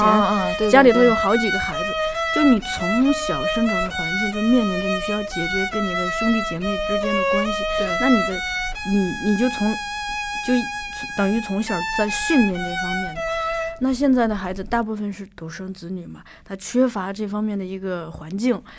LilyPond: \new Staff \with { instrumentName = "violin" } { \time 4/4 \tempo 4 = 139 dis''2 e''4 fis''4 | dis''4 e''4 fis''8 e''8 dis''4~ | dis''8 e''8 fis''4 dis''2~ | dis''16 fis''4 e''2 dis''8.~ |
dis''16 cis''4 dis''4 e''4 fis''8.~ | fis''16 gis''2.~ gis''8.~ | gis''2. a''4 | gis''4 fis''4. e''4. | }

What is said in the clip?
啊啊，对，家里头有好几个孩子，就你从小生长的环境就面临着你需要解决跟你的兄弟姐妹之间的关系，对，那你的你你就从就等于从小在训练这方面的。那现在的孩子大部分是独生子女嘛，他缺乏这方面的一个环境。